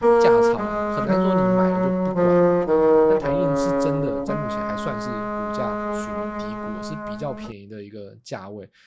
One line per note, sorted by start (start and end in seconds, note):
0.01 0.55 A#3
0.57 1.07 G#3
1.07 2.14 F#3
2.14 2.65 F3
2.65 3.19 D#3
3.21 4.27 C#3
4.27 7.48 G#3